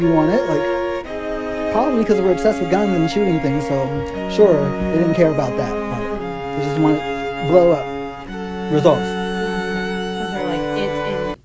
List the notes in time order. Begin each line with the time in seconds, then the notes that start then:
0.00 A#3 F4 A#4 C#5
1.03 C4 D#4 G#4 D#5
2.05 C#4 F5
3.09 A#3 A#4
4.13 F#3 D#5
5.16 G#3 C4 G#4
6.18 C#3 C#4 F5
8.27 F#3 A4 F#5
10.33 D3 D4 B4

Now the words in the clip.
you wanted like probably because we're obsessed with guns and shooting things so i'm sure they didn't care about that part mm. they just wanted to blow up results Well, you know, because they're like, it's in